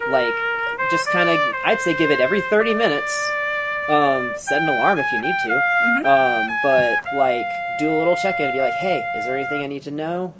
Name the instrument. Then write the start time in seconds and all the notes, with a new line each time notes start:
trumpet
0.00 A#4
0.78 C5
1.05 D5
1.52 C5
2.59 D5
4.46 G5
4.95 G#5
5.22 G5
5.48 F5
6.03 G5
6.48 G#5
7.05 F5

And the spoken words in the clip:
Like, just kind of, I'd say, give it every thirty minutes. Um, set an alarm if you need to. Um, but like, do a little check in and be like, "Hey, is there anything I need to know?